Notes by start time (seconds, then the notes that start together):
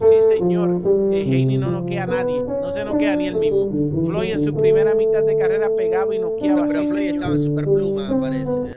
0.00 A3
0.39 F3
0.84 G3
1.25 C3
1.65 F3
2.07 B3
2.47 C#4
2.90 D4
3.33 A3
3.50 G3
3.70 D3
3.93 E3
4.14 F#3
4.32 D3
4.55 A3
6.40 D4
7.24 D3
7.65 G3
8.08 C4
8.45 B3